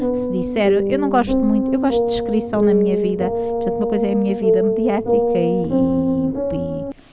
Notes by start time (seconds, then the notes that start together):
0.00 B3
0.63 G3
1.27 C4
1.89 A#3
2.53 G#3
3.19 A#3
4.41 A3
5.05 A#3
5.69 C4
6.34 C#4